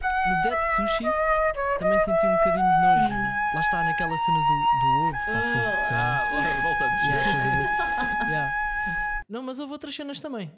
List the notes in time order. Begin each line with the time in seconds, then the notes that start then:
0.01 F#5
0.50 E5
1.02 D#5
1.54 C#5
1.81 D#5
2.07 E5
2.56 F#5
3.09 G#5
4.08 A#5
5.12 G#5